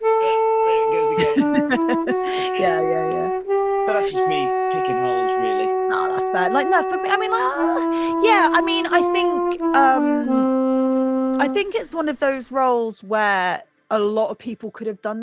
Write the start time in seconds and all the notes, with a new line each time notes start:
0.00 A4
1.36 D4
1.72 E4
2.05 F#4
3.43 G4
4.10 F#4
7.52 E4
8.87 F4
9.56 E4
9.91 D4
10.25 C4